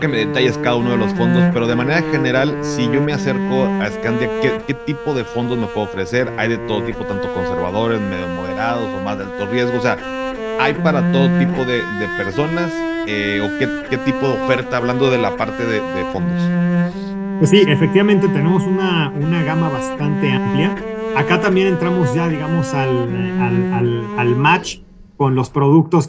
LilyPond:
\new Staff \with { instrumentName = "cello" } { \time 4/4 \tempo 4 = 78 d4 g8 f8 dis4 d4 | g4 a4 ais2 | ais,4 b4 c'2 | b4 c'8 a8 f4 f'4 |
e'4 d'4 c'4 b4 | c'4 f4 g2~ | g4 c'4 g4 a4 | b4 c'4 fis4 gis4 | }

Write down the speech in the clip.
que me detalles cada uno de los fondos, pero de manera general, si yo me acerco a Scandia, ¿qué, ¿qué, tipo de fondos me puedo ofrecer? Hay de todo tipo, tanto conservadores, medio moderados o más de alto riesgo. O sea, ¿hay para todo tipo de, de personas? Eh, ¿O qué, qué, tipo de oferta, hablando de la parte de, de, fondos? Pues sí, efectivamente tenemos una, una gama bastante amplia. Acá también entramos ya, digamos, al, al, al, al match con los productos